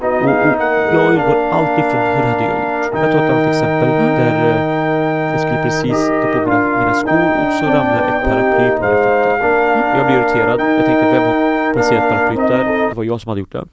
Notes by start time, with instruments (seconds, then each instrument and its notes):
0.00 tuba B3, trombone D#4, horn F#4, trumpet D#5
0.25 horn G#4, trumpet F5
0.59 tuba A#3, horn A#4, trumpet F#5
0.85 tuba G#3
1.15 tuba A#3, trombone D4, trumpet F5
2.92 tuba D#3, trombone D#4, trumpet G5
5.88 tuba D#4, trombone G4, trumpet D#5
6.44 tuba D4, trombone F4, trumpet F5
7.05 tuba D#4, trombone D#4, trumpet G5
7.35 tuba D4
7.63 tuba C4, trombone D4, horn D5
7.94 tuba B3
8.21 tuba C4, trombone D#4, horn G4
8.51 tuba A#3
8.79 tuba G#3, horn C5, trumpet F5
9.40 tuba A#3, trombone D4, horn A#4
10.57 trombone D#4, tuba D#4, trumpet G5
11.74 tuba A#3, trombone D4, trumpet F5
12.34 tuba C4, trombone D#4, trumpet D#5
12.65 horn A4